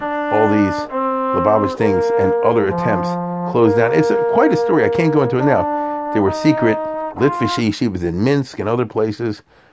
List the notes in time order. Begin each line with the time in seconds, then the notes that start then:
0.00 D4
0.90 C4
1.77 A#3
2.67 F3
3.59 A#3
5.36 D4
6.25 D#4
7.20 F4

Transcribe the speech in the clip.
all these Lubavitch things and other attempts closed down. It's a, quite a story. I can't go into it now. There were secret Litvish yeshivas in Minsk and other places.